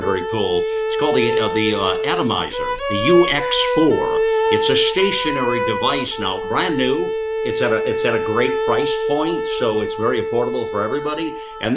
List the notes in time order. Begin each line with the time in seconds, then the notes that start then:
0.01 A4
2.52 B4
2.79 C#5
3.36 B4
3.89 A4
4.95 B4
6.10 A4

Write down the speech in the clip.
very cool. It's called the uh, the atomizer, the UX4. It's a stationary device now, brand new. It's at a it's at a great price point, so it's very affordable for everybody. And